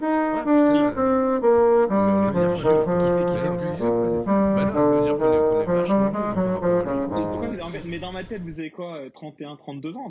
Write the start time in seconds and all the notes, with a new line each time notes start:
0.00 D#4
0.44 D4
0.95 C4
1.41 A#3
1.88 G3
2.32 F3
2.63 D#3
2.85 F3
3.77 A#2
4.25 G3
4.72 D3
5.18 D#3
5.65 F3
5.87 G3
6.12 G#3
6.35 F#3
6.61 F3
6.84 C#3
7.08 G#2